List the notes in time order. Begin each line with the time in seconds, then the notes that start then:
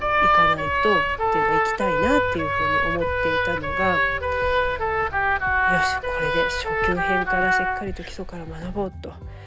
0.00 D5
0.57 C#5
1.18 A4
1.79 B4
2.37 C#5
3.00 B4
3.62 C#5
4.20 B4
4.79 A4
5.12 G4
5.39 F#4
6.03 B4
6.64 A4
6.96 G4
7.25 F#4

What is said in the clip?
いかないとっていうか行きたいなっていうふうに思っていたのがよしこれで初級編からしっかりと基礎から学ぼうと